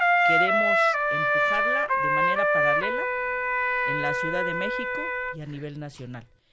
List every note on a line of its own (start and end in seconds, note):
0.00 0.47 F5
0.47 0.93 E5
0.93 1.87 D5
1.89 2.35 C5
2.35 2.81 D5
2.81 5.39 B4